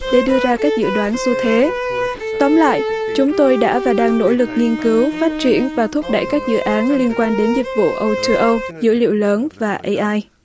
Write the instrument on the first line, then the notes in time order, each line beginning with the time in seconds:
violin
0.00 C5
0.28 B4
0.58 A4
0.81 B4
1.12 C5
1.62 B4
2.19 A4
3.29 G4
4.37 D#4
6.01 C5
7.09 A#4
7.63 C5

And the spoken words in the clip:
để đưa ra các dự đoán xu thế. Tóm lại, chúng tôi đã và đang nỗ lực nghiên cứu, phát triển và thúc đẩy các dự án liên quan đến dịch vụ O2O, dữ liệu lớn và AI.